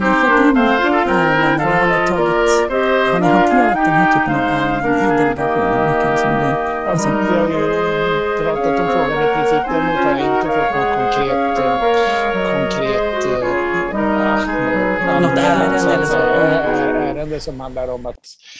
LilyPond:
<<
  \new Staff \with { instrumentName = "flute" } { \time 4/4 \tempo 4 = 112 c''4 f''4 g''4 f''8 dis''8 | d''4 dis''4 f''4 g''4 | f''2 dis''2~ | dis''1 |
f''4 fis''4 gis''4 fis''8 f''8 | fis''4 f''2 dis''4~ | dis''4 cis''4 dis''4 b'4 | cis''8 b'8 ais'4 b'4 gis'4 | }
  \new Staff \with { instrumentName = "oboe" } { \time 4/4 g'4 c''8. a'16 ais'4 a'4 | ais'4 c''4 ais'8 gis'8 g'4 | c''4 ais'8 gis'8 g'2~ | g'4 ais'4 c''2 |
cis''2 c''4 ais'8 cis''8~ | cis''8 c''8 cis''2. | c''4 gis'4 ais'4 gis'4~ | gis'4 fis'2. | }
  \new Staff \with { instrumentName = "clarinet" } { \time 4/4 dis'8 d'8 c'8 f'4 e'8 f'4~ | f'4 g'4 f'4 dis'4~ | dis'4 d'4 ais2~ | ais4 dis'4 gis'2~ |
gis'4 ais'4 dis'8 f'8 fis'8 ais'8 | gis'2 ais'2 | gis'8 fis'8 f'4 dis'2 | cis'2 b8 cis'8 dis'4 | }
  \new Staff \with { instrumentName = "bassoon" } { \time 4/4 c'8 ais8 a8 d'8 c'4 f4 | ais4 c'4 d'4 dis'4 | gis4 ais4 dis2~ | dis4 g4 gis2 |
cis'8 c'8 ais4 c'8 cis'8 dis'4 | gis4 cis'8 c'8 ais8 gis8 fis4 | gis4 cis4 g4 gis8 fis8 | f4 fis8 f8 dis4 b,4 | }
>>